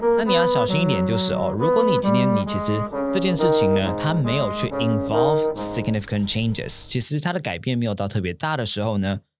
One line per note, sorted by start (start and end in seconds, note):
0.00 0.22 A#3
0.25 0.67 B3
0.67 1.56 F#3
1.58 2.02 B3
2.02 2.45 G3
2.45 2.89 G#3
2.91 3.35 C#3
3.38 3.81 D#3
3.81 4.23 G#2
4.23 4.67 G#3
4.70 5.11 C#3
5.11 5.54 D#3
5.54 5.98 G#2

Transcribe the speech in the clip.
那你要小心一点，就是哦，如果你今天你其实这件事情呢，它没有去 involve significant changes，其实它的改变没有到特别大的时候呢，